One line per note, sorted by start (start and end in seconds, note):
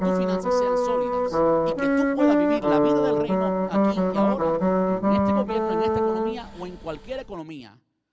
0.00 0.42 F#3
0.42 1.30 B3
1.31 1.74 E3
1.76 2.17 C#4
2.17 2.60 D4
2.61 3.27 D3
3.27 3.71 F#3
3.72 3.94 G3
3.95 4.13 F#3
4.13 4.35 G3
4.37 4.59 E3
4.59 5.01 F#3
5.01 5.45 G3
5.47 6.34 A3